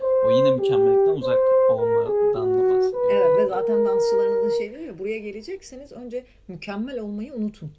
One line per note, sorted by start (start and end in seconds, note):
0.00 0.57 C5
0.57 1.16 G4
1.21 1.78 C5
1.78 2.06 A#4
2.06 2.34 G#4
2.34 2.93 F#4
2.93 3.51 B4
3.52 4.69 A#4